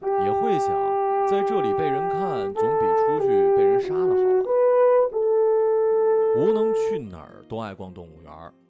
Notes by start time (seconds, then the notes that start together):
0.01 G4
2.55 A4
3.19 G4
3.83 F#4
4.45 B4
5.12 A4